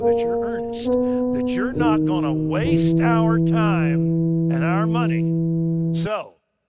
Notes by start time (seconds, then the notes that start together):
0.00 A#3
0.84 B3
1.75 D#3
2.63 E3